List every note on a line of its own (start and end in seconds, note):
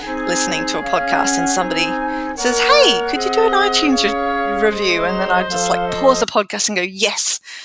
0.00 0.78 C4
0.00 0.80 D#4
0.00 2.34 G#4
0.00 0.81 G#5
0.78 1.56 C#4
0.78 1.57 C#4
0.78 1.19 F5
1.19 1.58 F#5
1.57 2.36 C4
1.57 2.35 D#4
1.57 2.36 G#5
2.36 3.14 A#3
2.36 3.12 A#4
2.36 3.14 C#5
2.36 3.91 F#5
3.12 3.92 C4
3.12 5.45 G#4
3.12 3.90 D#5
3.90 4.69 C#4
3.90 4.68 C#5
3.90 4.69 F5
4.69 5.08 G#3
4.69 6.24 C5
4.69 5.49 D#5
5.09 5.47 F#3
5.47 6.24 F3
5.47 6.24 A4
5.47 5.87 F5
5.87 6.24 D#5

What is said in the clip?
listening to a podcast and somebody says, Hey, could you do an iTunes re- review? And then I just like pause the podcast and go, Yes,